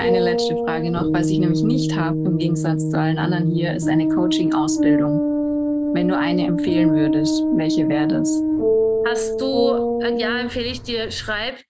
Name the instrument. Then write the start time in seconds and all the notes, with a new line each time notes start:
tuba
0.00 A#3
0.96 D#3
3.81 D#4
4.76 D4
6.67 D#4
8.59 A3
9.52 A#3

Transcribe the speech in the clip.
eine letzte Frage noch, was ich nämlich nicht habe im Gegensatz zu allen anderen hier, ist eine Coaching-Ausbildung. Wenn du eine empfehlen würdest, welche wäre das? Hast du, äh, ja, empfehle ich dir, schreib